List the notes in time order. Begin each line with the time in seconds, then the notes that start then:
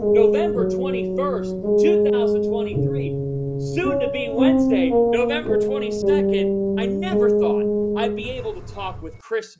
0.00 G#3
0.55 F#3
1.62 G#3
2.75 C#3
3.83 C#4
4.36 C4
4.89 A#3
5.47 G#3
6.01 G3
7.10 G#3